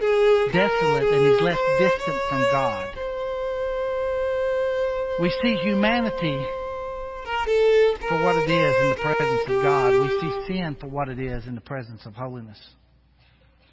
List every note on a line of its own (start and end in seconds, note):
0.00 0.49 G#4
0.52 1.00 A#4
1.00 1.49 G#4
1.51 1.99 C5
1.99 2.95 C#5
2.95 7.25 C5
7.25 7.46 A#4
7.46 7.96 A4
8.01 8.47 A#4
8.47 8.96 C5
8.96 9.46 A#4
9.47 10.45 G4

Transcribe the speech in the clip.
desolate and he's left distant from God. We see humanity for what it is in the presence of God. We see sin for what it is in the presence of holiness.